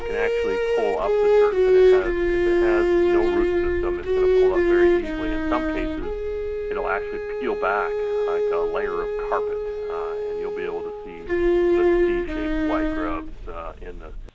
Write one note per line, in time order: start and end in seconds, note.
0.00 1.00 A#4
1.02 1.52 G#4
1.52 2.02 F#4
2.02 4.02 F4
4.04 4.53 F#4
4.53 5.03 F4
5.03 6.01 D#4
6.01 11.26 G#4
11.26 12.26 F4
12.27 13.27 D#4